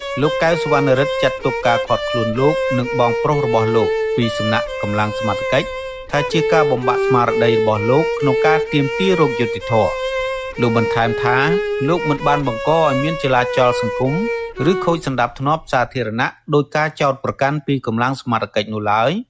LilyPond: \new Staff \with { instrumentName = "violin" } { \time 4/4 \tempo 4 = 128 cis''8 c''8 ais'4 c''4 ais'8 c''8 | d''4 c''4 ais'4 a'4~ | a'4 d''4 c''2~ | c''4 b'8 a'4 g'4 a'8~ |
a'8 ais'4 a'4 ais'4.~ | ais'8 c''2 ais'4 gis'8~ | gis'4. ais'8 b'8 cis''4.~ | cis''8 b'4. ais'4 fis'4 | }